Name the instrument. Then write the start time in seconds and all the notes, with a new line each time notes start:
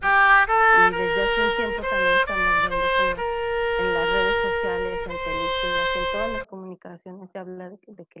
oboe
0.01 G4
0.47 A4
0.91 A#4
1.82 C5
2.26 D5
2.69 C5
3.17 A#4
5.09 C5